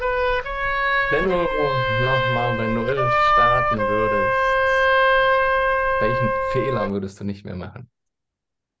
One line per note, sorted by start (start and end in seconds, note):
0.00 0.42 B4
0.44 1.28 C#5
1.28 2.95 C5
2.96 3.77 D5
3.77 6.89 C5